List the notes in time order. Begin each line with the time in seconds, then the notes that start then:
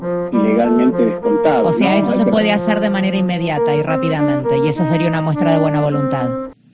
0.00 F3
0.32 G3
0.61 A3
0.90 F3
1.21 A#3
1.80 G3
2.38 F3
3.54 A#3
3.86 C4
4.16 D4
4.43 A#3
4.75 D#4
5.33 D4
5.89 C4